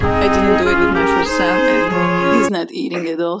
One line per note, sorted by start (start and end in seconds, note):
0.00 1.89 G#3
0.00 0.64 C4
0.00 0.65 D#4
0.00 0.93 G#4
0.64 1.26 C#4
0.64 0.94 F4
0.94 1.24 G4
0.94 1.26 A#4
1.24 1.89 D#4
1.24 2.49 G#4
1.24 1.89 C5
1.89 2.19 F3
1.89 2.49 F4
1.89 2.49 C#5
2.19 2.49 C#4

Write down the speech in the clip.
I didn't do it with my first son and he's not eating at all.